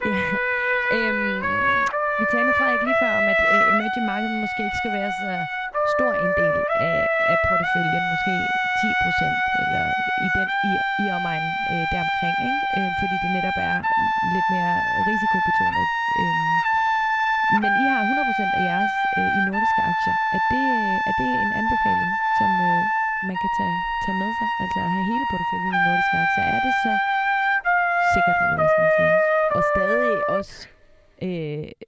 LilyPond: \new Staff \with { instrumentName = "trumpet" } { \time 4/4 \tempo 4 = 63 b'4. cis''8 d''4 e''4 | fis''2 d''4 e''4 | fis''2. g''4~ | g''2~ g''8 a''4.~ |
a''8 ais''4 a''4 g''4.~ | g''8 a''2.~ a''8~ | a''8 ais''2~ ais''8 g''4~ | g''4 f''4 dis''4 d''4 | }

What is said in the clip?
ja. Øhm, vi talte med Frederik lige før om, at øh, emerging market måske ikke skal være så stor en del af, af porteføljen, måske 10 procent, eller i den i, i omegn øh, deromkring, ikke? Øh, fordi det netop er mm, lidt mere risikobetonet. Øh, men I har 100% af jeres øh, i nordiske aktier. Er det, øh, er det en anbefaling, som øh, man kan tage, tage med sig? Altså at have hele porteføljen i nordiske aktier. Er det så sikkert, eller hvad skal man sige? Og stadig også øh,